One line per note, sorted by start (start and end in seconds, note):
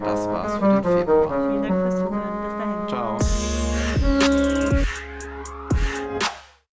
0.00 0.41 G#2
0.41 0.60 G#3
0.60 0.81 G3
0.83 1.04 F3
1.06 1.27 D#3
1.28 1.67 C#3
1.67 2.09 F#3
2.10 4.00 G#3
4.00 4.84 C#4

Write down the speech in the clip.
Das war's für den Februar. Vielen Dank fürs Zuhören. Bis dahin. Ciao.